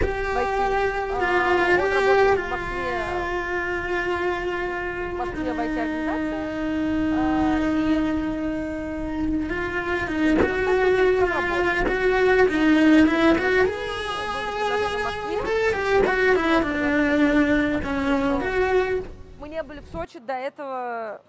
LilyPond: \new Staff \with { instrumentName = "cello" } { \time 4/4 \tempo 4 = 101 g'2 f'4 g'4 | f'1~ | f'4 dis'2.~ | dis'1 |
f'4 dis'8 fis'4. f'4 | fis'4 dis'4 e'8 fis'8 gis'4~ | gis'2 a'8 g'8 fis'8 e'8 | d'2 cis'4 fis'4 | }